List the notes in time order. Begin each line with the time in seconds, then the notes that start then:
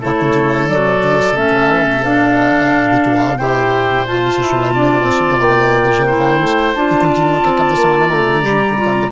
0.00 A3 E4 A4 C#5
0.67 F#3 F#4 D5
1.34 A3 C#4 E5
2.03 D4 F5
3.37 E4 G4 C5 G5
4.06 F4 A5
4.41 E4
4.73 D4 D5
5.03 C4
5.40 A#3 G5
6.06 E4 C5
6.39 A3
6.74 D4 F4 A5
7.09 D5
7.42 C4
7.75 A#3
8.09 A3 A#5
8.41 G3 G4
8.76 F4